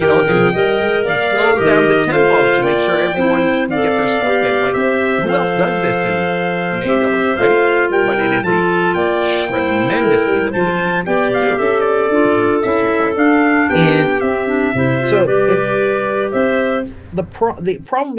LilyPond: <<
  \new Staff \with { instrumentName = "trumpet" } { \time 4/4 \tempo 4 = 114 g''2 f''4 dis''4 | f''4 g''2 f''4~ | f''4 e''4 f''2~ | f''4 e''4 f''4 g''4 |
a''4 g''2. | a''4 g''8 f''8 e''8 d''4. | e''4 f''4 g''4 e''4~ | e''4 d''2 e''4 | }
  \new Staff \with { instrumentName = "clarinet" } { \time 4/4 ais'4 dis''4 d''4 ais'4 | c''4 d''4 c''4 d''4~ | d''4 c''2.~ | c''2. ais'4 |
a'4 d''4 c''4 ais'4 | c''4 d''4 a'2~ | a'2 g'2 | c''4 b'2 c''4 | }
  \new Staff \with { instrumentName = "clarinet" } { \time 4/4 g'8 gis'8 ais'4. gis'8 g'4 | f'2 e'4 a'4 | g'2 a'2~ | a'4 g'4 f'4. e'8 |
f'2 e'2 | f'4 g'2 f'4 | e'4 d'2 c'8 d'8 | e'8 f'8 g'2. | }
  \new Staff \with { instrumentName = "tuba" } { \time 4/4 dis8 f8 g8 gis8 ais4 dis4 | a4 ais4 c'2 | b4 c'4 f2~ | f4 c'4 a4 g4 |
f4 ais2 a8 g8 | f4 b4 cis'4 d'4 | cis'4 d'4 b4 c'4 | c4 g2 c'4 | }
>>